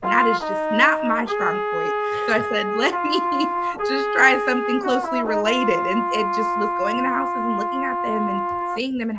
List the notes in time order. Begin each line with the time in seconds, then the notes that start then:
0.03 F4
0.40 D#4
1.27 G#4
2.91 F4
3.79 G#4
4.83 F#4
5.04 E4
5.26 D#4
5.45 F4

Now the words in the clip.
And that is just not my strong point. So I said, let me just try something closely related. And it just was going into houses and looking at them and seeing them and